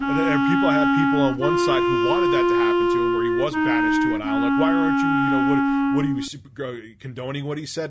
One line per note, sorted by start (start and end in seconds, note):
0.00 1.37 C#4
1.39 3.48 F4
3.49 4.19 D#4
4.23 6.28 C#4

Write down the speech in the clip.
And, and people I had people on one side who wanted that to happen to him, where he was banished to an island. Like, why aren't you, you know, what what are you condoning what he said?